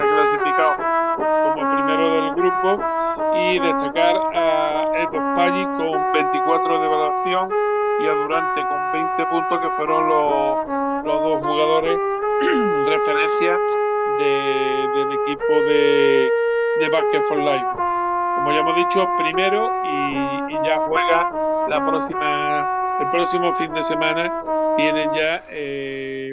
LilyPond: \new Staff \with { instrumentName = "trombone" } { \time 4/4 \tempo 4 = 76 gis'8 fis'8 e'8 dis'8 cis'4 fis'8 e'8 | dis'8 cis'8 dis'8 e'8 dis'8 cis'4 fis'8~ | fis'4. gis'4 fis'4.~ | fis'8 f'8 dis'8 cis'8 dis'8 f'8 g'8 gis'8~ |
gis'2.~ gis'8 ais'8~ | ais'4. gis'8 fis'8 f'4.~ | f'8 fis'4 cis'8 dis'8 f'8 dis'8 cis'8 | fis'2 e'4 dis'4 | }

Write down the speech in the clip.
ha clasificado como primero del grupo, y destacar a Edo Paggi con 24 de evaluación y a Durante con 20 puntos, que fueron los los dos jugadores referencia del equipo de, de Basket for Life. Como ya hemos dicho, primero y, ya juega la próxima, el próximo fin de semana. Tienen ya, eh,